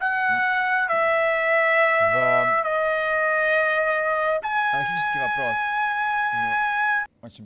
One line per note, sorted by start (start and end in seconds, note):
0.00 0.88 F#5
0.88 2.64 E5
2.64 4.40 D#5
4.42 7.06 G#5